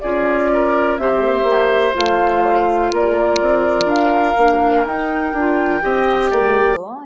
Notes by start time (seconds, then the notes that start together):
0.00 C#4 F4 G#4 D5
0.53 A#4
0.97 C4 G4 C5 E5
1.43 A#3
1.93 A3 F4 F5
2.92 A#3 A#4 D5
3.41 C4
3.84 D4 F5
4.36 A#3 D4
4.84 D#4 G5
5.32 D4 F4
5.81 C4 G4 D#5
6.30 A#3 D5